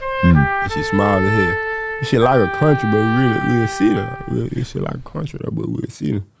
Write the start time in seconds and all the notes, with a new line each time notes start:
0.00 C5
0.34 G4
0.69 A4
2.20 G4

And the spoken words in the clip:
Mm. That shit small to hell. This shit like a country, but we really, we'll see that. We'll, shit like a country, though, but we'll see that.